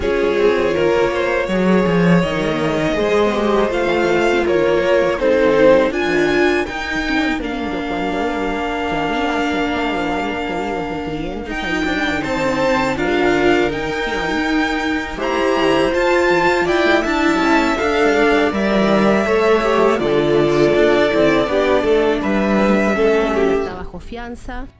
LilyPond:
<<
  \new Staff \with { instrumentName = "violin" } { \time 4/4 \tempo 4 = 81 cis''2. dis''4~ | dis''4 f''4 cis''4 c''4 | gis''4 g''4 f''2~ | f''2.~ f''8 g''8~ |
g''8 a''4 f''4 g''4.~ | g''8 ais''4 a''4 g''8 a''4 | f''4 e''2 d''4~ | d''2 e''2 | }
  \new Staff \with { instrumentName = "violin" } { \time 4/4 gis'4 ais'8 c''8 cis''2 | c''2 ais'4 a'4 | ais'1~ | ais'1~ |
ais'8 c''4 ais'2~ ais'8~ | ais'8 c''2 d''8 e''4~ | e''8 d''4. cis''4 a'4~ | a'4 g'8 a'8 b'4 a'8 g'8 | }
  \new Staff \with { instrumentName = "viola" } { \time 4/4 f'2 gis'4 ais'4 | gis'8 g'8 f'2 dis'4 | f'4 dis'4 d'2~ | d'2.~ d'8 dis'8~ |
dis'4. f'4 dis'4.~ | dis'8 g'4 f'4. e'4 | a'4 ais'4 a'8 g'8 f'4~ | f'8 e'8 d'2 cis'4 | }
  \new Staff \with { instrumentName = "cello" } { \time 4/4 cis'8 c'8 ais4 fis8 f8 dis4 | gis4 a4 ais4 c'4 | d'4 dis'4 ais2~ | ais2.~ ais8 dis'8 |
d'8 c'4 d'4 dis'4.~ | dis'8 e'4 f'4 e'8 d'8 cis'8 | d'4 g4 a4 d4 | d'8 c'8 b8 a8 g4 a4 | }
>>